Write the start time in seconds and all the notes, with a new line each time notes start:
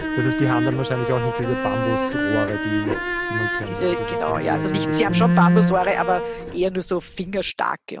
0.00 D#4
0.72 A#3
1.43 C4
2.12 D4
2.51 D#4
2.93 F4
3.62 A#3
4.35 D#3
5.08 F3
5.74 A#3